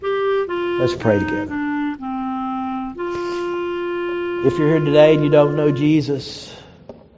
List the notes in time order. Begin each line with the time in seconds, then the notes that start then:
0.02 G4
0.47 F4
1.00 D#4
1.47 D4
1.99 C4
2.95 F4